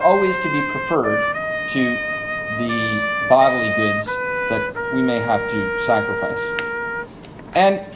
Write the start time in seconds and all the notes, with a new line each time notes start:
0.00 C5
1.03 D5
1.33 D#5
2.68 D5
3.37 D#5
4.06 B4
4.75 A#4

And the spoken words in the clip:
always to be preferred to the bodily goods that we may have to sacrifice. And